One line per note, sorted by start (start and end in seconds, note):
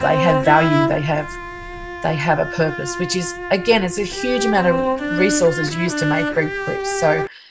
0.00 0.44 C4
0.44 0.89 E4
0.93 4.11 F4
4.12 4.55 G4
4.55 4.99 C4
4.99 5.44 D4
5.46 5.68 F4
5.69 5.89 E4
5.89 6.34 D4
6.35 7.26 G4